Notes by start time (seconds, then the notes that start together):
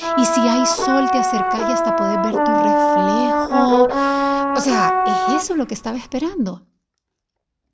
0.00 E4
0.80 F#4
1.58 E4
2.33 D4
3.49 C#4
3.70 B3
3.90 C#4
4.68 F#4